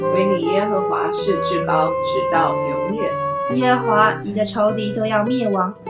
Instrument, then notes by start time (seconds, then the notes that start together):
saxophone
0.00 C5
0.40 G#4
1.24 C#5
1.67 C5
2.95 C#5
3.57 B4
3.79 A#4